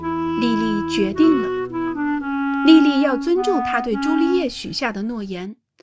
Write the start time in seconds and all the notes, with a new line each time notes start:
0.00 E4
1.12 F#4
1.69 E4
1.94 D4
2.19 C#4
3.33 B3
3.89 C#4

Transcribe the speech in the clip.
莉莉决定了，莉莉要尊重她对朱丽叶许下的诺言。